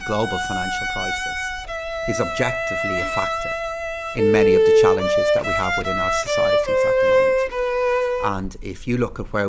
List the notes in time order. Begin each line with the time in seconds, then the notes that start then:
0.00 F#5
1.67 E5
4.17 A4
4.98 D5
5.43 E5
5.62 F5
5.83 E5
6.26 D5
6.66 C5
7.50 B4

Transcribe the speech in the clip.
global financial crisis is objectively a factor in many of the challenges that we have within our societies at the moment. And if you look at where